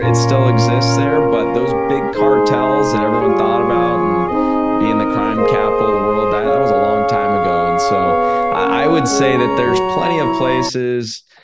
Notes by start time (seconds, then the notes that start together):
0.00 A#2 C#4 F4 A#4
1.06 A#3
1.62 G4
2.13 G#3 D#4 G#4 C5
3.19 G3 F4 C#5
3.71 F3
4.27 C4 D#4 D#5
4.81 A#4
5.35 A#3 G#4 C5
5.91 G#3
6.42 C#4 C#5 F5
8.05 B3
8.55 A#3 C#4 F#5
9.08 G#3
9.35 A#5
9.64 F#3 F#4
10.17 E4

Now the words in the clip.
it still exists there, but those big cartels that everyone thought about and being the crime capital of the world, that, that was a long time ago. And so I would say that there's plenty of places